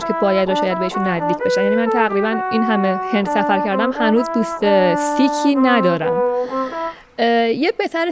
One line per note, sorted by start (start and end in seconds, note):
0.00 0.46 E4
0.48 0.68 D4
0.68 0.91 E4
0.93 1.16 F#4
1.19 1.39 D4
1.39 1.85 B4
1.85 2.08 A4
2.09 2.31 G4
2.31 3.23 F#4
3.25 3.70 D4
3.70 3.93 C4
3.94 4.15 D4
4.15 4.61 E4
4.61 5.53 D4
5.53 5.99 C4
6.02 6.48 B3
6.49 6.70 C4
6.70 6.93 E4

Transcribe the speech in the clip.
که باید و شاید بهشون نزدیک بشن یعنی من تقریبا این همه هند سفر کردم هنوز دوست سیکی ندارم. یه پسر